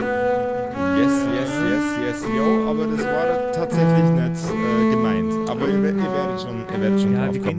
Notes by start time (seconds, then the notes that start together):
0.00 B3
0.73 C#4
1.47 D4
2.24 A3
3.00 B3
3.72 E3
4.49 A3
5.64 G3
5.99 F#3
6.73 G3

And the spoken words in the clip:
Yes, Ja. yes, yes, yes, yo, aber das war da tatsächlich nicht äh, gemeint. Aber ihr, wer- ihr werdet schon, ihr werdet schon Ja, drauf wir kommen.